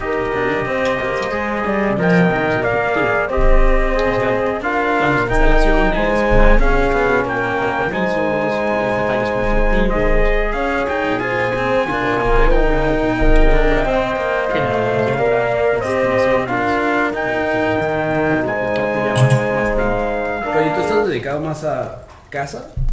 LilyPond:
<<
  \new Staff \with { instrumentName = "trumpet" } { \time 4/4 \tempo 4 = 91 dis''2. g''4 | f''4 dis''2 f''4 | g''4 gis''4 f''4 g''4 | gis''2. dis''4 |
f''8 g''8 gis''2 g''4~ | g''2 f''2 | dis''4 f''4 g''2 | gis''2 f''2 | }
  \new Staff \with { instrumentName = "horn" } { \time 4/4 ais'4 c''4. d''8 dis''4 | d''4 c''2 ais'4~ | ais'4 c''4 gis'4 ais'4 | c''1 |
cis''4 c''4 ais'2 | dis''2. d''4 | c''4 ais'2. | c''2. ais'8 gis'8 | }
  \new Staff \with { instrumentName = "trombone" } { \time 4/4 g'2 gis'4 ais'4~ | ais'8 gis'8 g'4 gis'4 f'4 | dis'2 cis'2 | dis'2. gis'4~ |
gis'2 f'4 dis'4 | ais'4 c''2 ais'4 | g'4 f'4 dis'2~ | dis'2. d'4 | }
  \new Staff \with { instrumentName = "cello" } { \time 4/4 dis'8 d'8 c'8 ais8 gis8 g8 f8 dis8 | ais4 c'2 d'4 | dis'4 gis4 cis'8 b8 ais4 | gis1 |
cis'8 dis'8 f'8 c'8 d'8 ais8 dis'4~ | dis'8 d'8 c'8 ais8 a4 ais4 | c'4 d'4 dis'4 dis4 | gis2. ais4 | }
>>